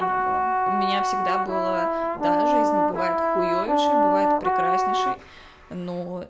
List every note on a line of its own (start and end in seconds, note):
0.00 1.47 F#4
1.47 2.19 E4
2.19 2.93 D4
2.94 3.66 E4
3.66 4.40 D4
4.43 5.18 F#4